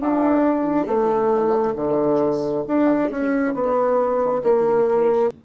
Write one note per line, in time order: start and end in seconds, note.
0.00 0.85 D4
0.85 1.74 A3
1.75 2.64 D3
2.67 3.10 D4
3.10 3.53 C#4
3.53 4.42 B3
4.43 5.31 A#3